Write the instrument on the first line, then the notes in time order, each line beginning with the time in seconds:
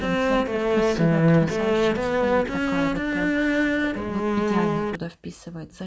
cello
0.00 C4
0.46 A3
0.98 E3
1.50 A3
1.96 B3
2.48 C#4
2.95 D4
3.94 G#3